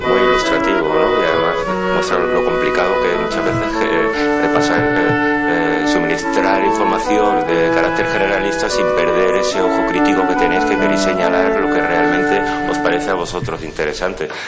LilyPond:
<<
  \new Staff \with { instrumentName = "flute" } { \time 4/4 \tempo 4 = 145 dis''4 e''4 dis''4 cis''4~ | cis''4 dis''2. | e''4 cis''4 fis''2~ | fis''2. a''4~ |
a''4 fis''4 gis''2~ | gis''4 d''2 e''4 | fis''2 e''2 | fis''1 | }
  \new Staff \with { instrumentName = "oboe" } { \time 4/4 b'4. ais'8 b'2 | ais'4 b'2.~ | b'4 a'2.~ | a'1 |
cis''4 b'2.~ | b'2. a'4~ | a'4 b'2 a'4~ | a'1 | }
  \new Staff \with { instrumentName = "clarinet" } { \time 4/4 fis'4 e'4 fis'4 gis'4 | fis'1 | e'2 d'2~ | d'2. e'4~ |
e'4 dis'4 e'2~ | e'4 fis'2 e'4 | d'2. cis'4 | d'1 | }
  \new Staff \with { instrumentName = "bassoon" } { \time 4/4 b,4 cis4 dis4 e4 | fis4 b,2 b8 a8 | gis4 a4 d2~ | d2 d'4 cis'4 |
a4 b4 e2~ | e4 b2 cis'4 | d'8 cis'8 b8 a8 g4 a4 | d1 | }
>>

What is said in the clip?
muy ilustrativo, ¿no? Y además muestra lo complicado que es muchas veces eh, pasar, eh, eh, suministrar información de carácter generalista sin perder ese ojo crítico que tenéis, que queréis señalar lo que realmente os parece a vosotros interesante.